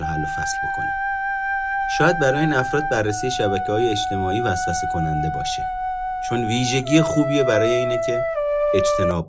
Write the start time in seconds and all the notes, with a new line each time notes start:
0.00 G5
3.04 F#5
6.83 E5
8.35 D5